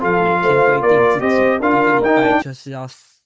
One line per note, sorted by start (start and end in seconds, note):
0.00 0.42 F3
0.00 1.20 F4
0.00 0.41 A4
0.00 0.82 F5
0.42 0.82 A3
0.42 0.81 C5
0.81 1.21 A#3
0.81 1.21 A#4
0.81 1.20 D5
1.20 1.60 C4
1.20 1.60 G4
1.20 1.59 C5
1.20 1.60 D#5
1.59 2.00 D4
1.59 2.02 F4
1.59 2.40 A#4
1.59 2.02 F5
2.01 2.41 D#4
2.01 2.22 D#4
2.01 2.42 G5
2.22 2.42 D4